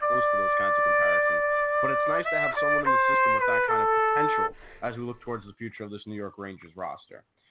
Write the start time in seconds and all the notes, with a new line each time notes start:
0.00 D5
2.24 E5
2.55 D5
2.85 C5
3.39 B4
3.68 A4